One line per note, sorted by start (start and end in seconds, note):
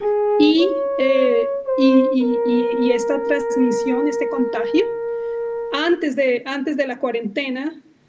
0.01 0.56 G#4
0.56 1.65 C#5
1.65 2.19 C5
2.19 6.04 A#4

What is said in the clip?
y, eh, y, esta transmisión, este contagio, antes de, antes de la cuarentena